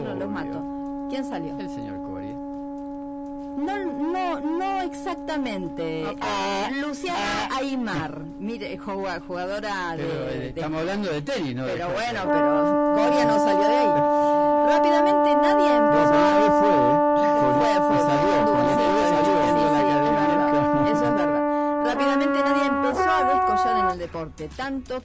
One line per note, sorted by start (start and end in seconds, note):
0.00 12.23 C#4
12.23 21.95 D4
21.95 22.95 C#4
22.96 23.96 F#4